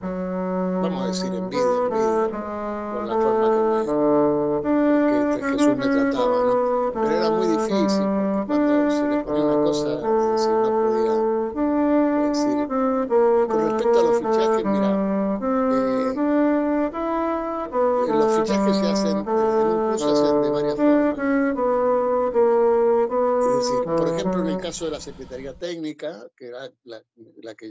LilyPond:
\new Staff \with { instrumentName = "bassoon" } { \time 4/4 \tempo 4 = 78 fis2 b8 a8 gis4 | a4 d4 d'4 cis'16 d'16 cis'8 | b4 a4 g4 d'4 | d4 a2 d'4~ |
d'8 c'8 ais8 a8 ais8 a8 g4 | c'4 d'4 e'4 b8 a8 | g4 a4 d4 d'8 cis'8 | b4 ais4 b4 e8 fis8 | }